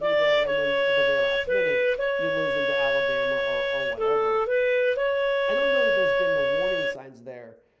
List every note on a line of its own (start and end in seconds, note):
0.00 0.45 D5
0.45 1.45 C#5
1.47 1.97 B4
1.97 3.97 C#5
3.97 4.47 A4
4.47 4.96 B4
4.96 6.95 C#5